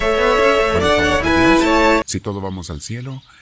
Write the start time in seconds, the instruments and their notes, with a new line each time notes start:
0.00 cello A3, viola A4, violin C#5 E5
0.17 cello B3
0.39 cello C#4
0.59 cello A3
0.79 cello D4, violin D5 F#5
1.03 violin C#5
1.19 cello E4, viola E4, violin G#5
1.26 violin B4
1.60 cello A3, violin C#5 A5